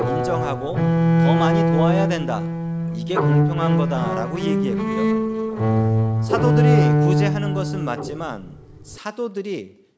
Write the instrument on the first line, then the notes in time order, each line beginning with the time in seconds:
double bass
0.00 B2
0.76 E3
3.19 D3
3.58 E3
3.99 F#3
4.38 G3
4.78 A3
5.57 A2
6.38 D3